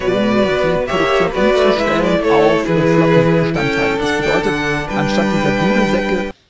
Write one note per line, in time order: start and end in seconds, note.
0.00 0.43 B2
0.00 0.87 F#4
0.00 0.88 B4
0.00 0.85 D5
0.44 0.89 B3
0.86 1.34 A#3
0.86 1.31 G4
0.86 1.29 C#5
0.86 1.30 E5
1.29 1.54 B3
1.29 1.76 F#4
1.29 2.18 B4
1.29 1.78 D5
1.54 1.76 A3
1.76 2.19 G#3
1.76 3.98 E4
1.76 2.00 E5
2.03 2.23 D5
2.19 2.64 A3
2.19 2.64 A4
2.19 2.65 C#5
2.64 3.56 E3
2.64 3.53 G#4
2.64 3.54 B4
3.54 3.98 C#4
3.54 4.87 A4
3.54 3.98 G5
3.98 4.42 D4
3.98 6.31 D4
3.98 4.21 F#5
4.21 4.43 G5
4.43 4.87 D3
4.43 4.87 F#5
4.87 6.31 G3
4.87 6.31 B4
4.87 6.31 G5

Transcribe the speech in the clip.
um die Produktion umzustellen auf äh, Flottenbestandteile. Das bedeutet, anstatt dieser Dudelsäcke